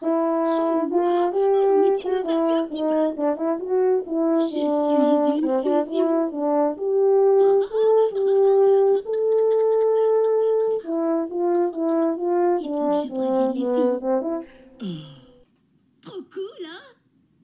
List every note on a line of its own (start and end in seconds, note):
0.01 0.90 E4
0.90 1.32 F4
1.32 2.00 G4
2.04 2.24 F#4
2.24 2.69 E4
2.71 3.16 D#4
3.17 3.36 D4
3.36 3.59 E4
3.59 4.04 F#4
4.06 4.51 E4
4.51 5.41 D4
5.42 5.63 C4
5.63 5.85 D4
5.86 6.31 E4
6.31 6.76 D4
6.77 7.67 G4
7.70 8.11 A4
8.11 9.01 G4
9.05 10.84 A4
10.84 11.29 E4
11.30 11.72 F4
11.72 12.17 E4
12.17 12.62 F4
12.63 13.08 D4
13.09 13.54 C4
13.54 14.00 B3
14.00 14.21 C4
14.21 14.44 E4